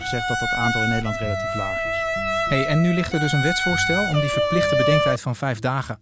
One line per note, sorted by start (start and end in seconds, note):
0.00 1.03 F#5
1.04 3.10 E5
3.10 4.13 F#5
4.13 5.16 D5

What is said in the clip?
gezegd dat dat aantal in Nederland relatief laag is. Hey, en nu ligt er dus een wetsvoorstel om die verplichte bedenktijd van vijf dagen